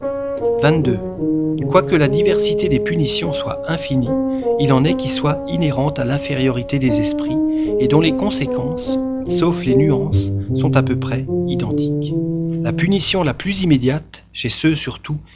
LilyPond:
\new Staff \with { instrumentName = "tuba" } { \time 4/4 \tempo 4 = 149 cis'4 ais4 fis4 dis4 | cis4 gis2. | cis'2 c'4 ais4 | c'4 cis'2.~ |
cis'4 d'4 dis'4 gis4 | c'4 b4 c'4 f4 | g4 g,4 c2 | f4 d4 e2 | }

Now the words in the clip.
22. Quoique la diversité des punitions soit infinie, il en est qui soient inhérentes à l'infériorité des esprits, et dont les conséquences, sauf les nuances, sont à peu près identiques. La punition la plus immédiate, chez ceux surtout